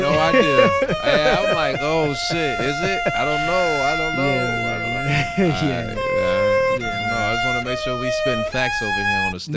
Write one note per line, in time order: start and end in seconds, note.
0.00 0.85 C#5
0.88 1.73 D#5
1.74 5.95 F5
5.95 6.80 C5
6.80 7.64 F5
7.65 8.49 D#5
8.51 9.33 G#5